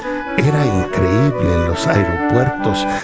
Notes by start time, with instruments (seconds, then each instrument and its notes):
0.00 bassoon B3, clarinet D4, oboe B4, flute G#5
0.25 bassoon C#4, clarinet E4
0.43 clarinet F#4, oboe A4, flute F#5
0.50 bassoon D4
0.67 oboe B4
0.87 bassoon A#3, oboe C#5, flute E5
1.30 bassoon B3, oboe B4, flute D5
1.70 bassoon C#4, clarinet E4, oboe A4, flute E5
2.14 clarinet D4, bassoon D4, flute F#5
2.57 bassoon G3, oboe B4, flute G5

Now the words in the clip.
Era increíble en los aeropuertos